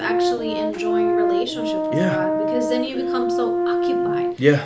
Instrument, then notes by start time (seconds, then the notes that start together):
horn
0.00 F4
0.37 D#4
0.74 F4
1.46 D#4
2.92 F4